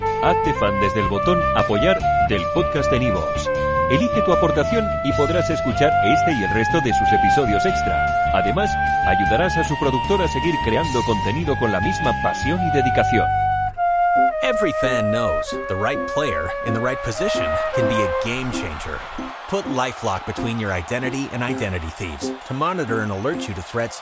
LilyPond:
\new Staff \with { instrumentName = "flute" } { \time 4/4 \tempo 4 = 105 a'4 c''4 d''4 e''8 f''8 | d''2 c''4 d''4 | e''2 f''4 gis''4 | g''4 f''2 g''4~ |
g''8 gis''8 ais''2. | gis''2 fis''2 | f''4 dis''2 cis''4~ | cis''2 dis''4 c''4 | }